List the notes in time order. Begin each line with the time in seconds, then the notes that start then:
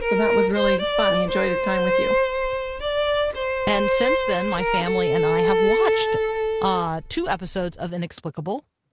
0.00 A#4
0.54 C5
0.79 D5
1.27 C5
2.80 D5
3.34 C5
4.57 A#4
4.85 A4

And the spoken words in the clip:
So that was really fun. He enjoyed his time with you. And since then, my family and I have watched uh, two episodes of Inexplicable.